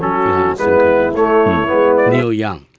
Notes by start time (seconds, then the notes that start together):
0.00 F#3 C#4 F#4 A4
0.57 G#3 B3 E4 B4
1.13 A3 C#5
1.67 G#3 B3
1.96 D5
2.11 E5